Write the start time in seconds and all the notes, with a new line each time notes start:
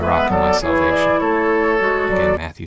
0.00 G#3 B3 B4 E5
0.28 F#3 A4 D5
0.60 E3 E4 G#4 C#5
0.90 D5
1.19 A3 A4 C#5
1.78 G#3 F#4
2.08 F#3 D5